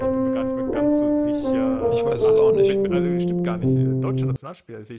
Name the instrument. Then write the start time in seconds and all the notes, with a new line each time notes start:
tuba
0.00 C4
0.73 D4
1.43 C4
1.81 A#3
2.19 A3
2.54 G3
2.88 F3
3.62 C3